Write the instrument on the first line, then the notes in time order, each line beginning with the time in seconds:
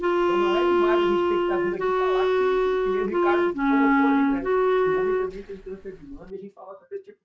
clarinet
0.00 F4
1.77 F#4
3.10 F4
3.54 C#4
4.41 F#4